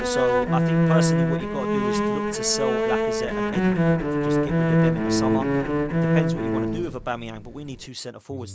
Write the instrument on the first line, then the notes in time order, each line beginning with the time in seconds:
cello
0.00 B3
0.47 E3
1.40 G#3
2.33 A3
3.29 G#3
3.55 F#3
3.76 E3
4.02 D3
4.49 E3
4.96 A2
5.41 C#3
5.66 D3
5.92 E3
6.35 A2